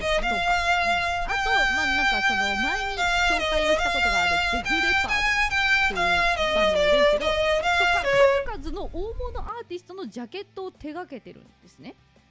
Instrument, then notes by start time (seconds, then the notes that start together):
violin
0.00 D#5
0.22 F5
1.28 G5
2.96 F5
3.39 D#5
3.78 F5
4.65 G5
5.08 G#5
5.49 G5
5.95 F5
6.36 D#5
6.75 D5
7.21 D#5
7.62 F5
8.03 C#5